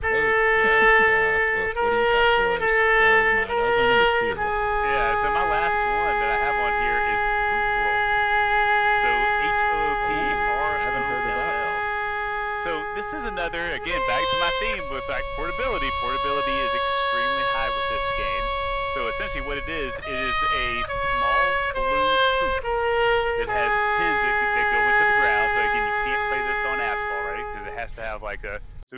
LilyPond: \new Staff \with { instrumentName = "oboe" } { \time 4/4 \tempo 4 = 69 a'2 ais'4 a'4 | ais'4 gis'2.~ | gis'1~ | gis'1 |
c''4 cis''2.~ | cis''2. dis''4 | cis''4 c''4 ais'4 gis'4~ | gis'1 | }